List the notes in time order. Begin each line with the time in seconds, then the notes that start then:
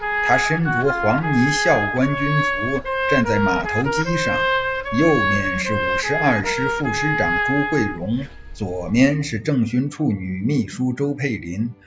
0.00 G#4
0.64 F#4
0.84 F4
1.21 G#4
2.00 C#5
2.84 C5
3.24 A#4
3.64 G#4
3.84 A#4
4.05 C5
4.84 C#5
5.64 C5
6.03 G#4
6.43 A#4
6.83 G#4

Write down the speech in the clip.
他身着黄泥校官军服，站在码头机上。右面是五十二师副师长朱慧荣，左面是政训处女秘书周佩林，